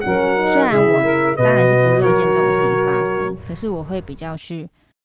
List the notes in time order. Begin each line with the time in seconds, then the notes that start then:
0.00 F#3 C#4 A#4 F#5
0.36 D#4
0.68 C#3 E4 G#4 E5
1.03 A#4
1.36 B2 F#4 B4 D#5
2.01 F#3 A#4 C#5